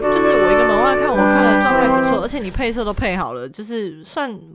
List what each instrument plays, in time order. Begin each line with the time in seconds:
0.00 bassoon D3, clarinet F#4, oboe A4, flute D5
1.08 bassoon G3, clarinet D4, oboe G4, flute B4
1.65 bassoon E3, clarinet C4, flute C5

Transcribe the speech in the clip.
就是我一个门外看，我看了状态不错，而且你配色都配好了，就是算